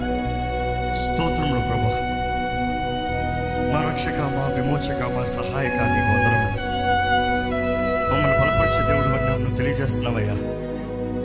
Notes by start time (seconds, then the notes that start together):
0.00 F#5
5.63 G#5
6.57 F#5
7.50 E5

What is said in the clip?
స్తోత్రములు ప్రభా. మా రక్షక మా విమోచక మా సహాయక నీకు వందనములు. మమ్మల్ని బలపరిచే దేవుడు అని నువ్వు తెలియజేస్తున్నావయ్యా.